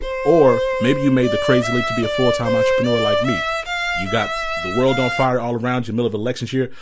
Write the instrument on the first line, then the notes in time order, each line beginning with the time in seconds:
violin
0.02 C5
1.22 D5
1.61 E5
2.02 D5
2.44 C5
2.83 D5
3.24 E5
3.65 F5
4.05 E5
4.87 F5